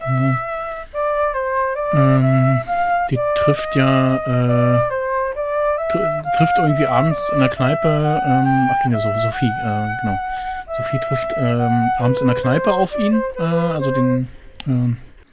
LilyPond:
\new Staff \with { instrumentName = "flute" } { \time 4/4 \tempo 4 = 135 e''2 d''4 c''4 | d''4 e''4 f''4 d''4 | dis''2 d''4 c''4 | d''4 e''4 f''4 e''4 |
d''4 e''4 fis''4 g''4 | e''4 fis''2. | e''2 fis''4 b'4 | c''4 d''8 c''8 b'4 c''4 | }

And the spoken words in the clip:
Äh, ähm, die trifft ja, äh, tr trifft irgendwie abends in der Kneipe, ähm, ach, ja, so, Sophie, äh, genau. Sophie trifft ähm, abends in der Kneipe auf ihn, äh, also den äh,